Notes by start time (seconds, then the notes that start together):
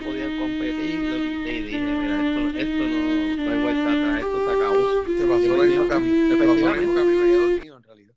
0.00 D#4
1.71 D4
2.54 D#4
3.37 D4
4.21 G4
5.06 F4
5.91 E4
6.75 F4